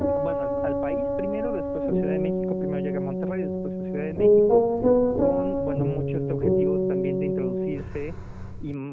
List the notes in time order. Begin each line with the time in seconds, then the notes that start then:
0.00 C#4
1.89 F#3
4.18 G#3
4.49 A#3
4.83 B3
5.17 C#4
5.77 C#3
6.44 F#3